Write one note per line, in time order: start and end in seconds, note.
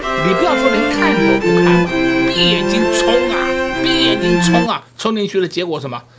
0.00 0.23 C4
0.00 0.45 G4
0.00 0.94 C5
0.00 0.47 E5
0.23 0.46 A#3
0.45 0.94 A3
0.45 0.68 C4
0.45 0.94 F5
0.72 1.18 D4
0.94 1.40 G3
0.94 1.40 A#4
0.94 1.40 G5
1.18 1.41 E4
1.40 1.87 F3
1.40 1.88 F4
1.40 1.64 A4
1.40 1.86 A5
1.64 1.87 B4
1.86 2.34 C3
1.86 2.33 E4
1.86 4.66 C5
1.86 2.32 G5
2.33 2.56 F3
2.33 3.73 F4
2.33 3.30 A5
2.56 2.79 G3
2.83 3.02 A3
3.02 3.25 A#3
3.28 3.73 C4
3.28 4.22 G5
3.73 4.19 C3
3.73 4.18 E4
4.18 4.66 F3
4.18 4.41 F4
4.18 4.66 A5
4.44 4.66 E4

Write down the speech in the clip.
你不要说连看都不看吧，闭眼睛冲啊！闭眼睛冲啊，冲进去的结果什么？